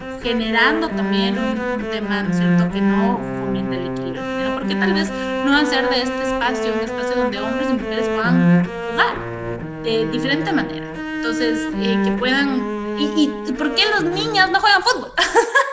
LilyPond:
\new Staff \with { instrumentName = "cello" } { \time 4/4 \tempo 4 = 133 c'8 b8 a4 g4 c'8 b8 | a8 g8 f4 g4 c4~ | c4~ c16 c'4 g4 c'8.~ | c'16 b4 c'4 a4 b8.~ |
b16 c'4 a4 f4 ais8.~ | ais16 ais,4 dis2~ dis8.~ | dis16 dis'4.~ dis'16 g4 gis4~ | gis2 ais4 dis4 | }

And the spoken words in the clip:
generando también un, tema, ¿no es cierto?, que no fomenta el equilibrio de género, porque tal vez no hacer de este espacio un espacio donde hombres y mujeres puedan jugar de diferente manera. Entonces, eh, que puedan ¿Y, por qué los niños no juegan fútbol?